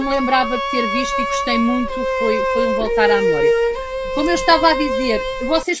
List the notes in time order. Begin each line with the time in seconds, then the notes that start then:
0.00 C#5
1.88 C5
2.85 A#4
3.75 C5